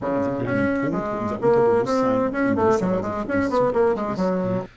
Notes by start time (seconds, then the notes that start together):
0.01 C#3
0.44 C#4
0.91 G#3
1.41 A#3
1.85 C4
2.32 C#4
2.55 A3
2.79 F#3
3.01 G#3
3.28 C#4
3.49 B3
3.73 A#3
3.95 G#3
4.16 F#3